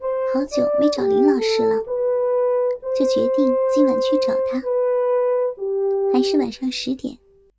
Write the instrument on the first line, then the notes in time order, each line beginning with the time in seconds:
horn
0.00 C5
0.51 D5
0.97 G4
1.38 A4
1.86 B4
2.82 C5
4.62 B4
5.57 G4